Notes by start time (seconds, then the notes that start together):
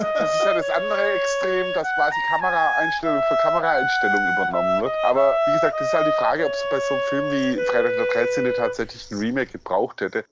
0.00 D#5
0.60 C#5
1.82 F#5
2.11 A#5
2.40 G#5
3.02 E5
3.61 F#5
4.52 E5
4.83 D#5
5.13 E5
5.71 D#5
6.38 C#5
7.55 B4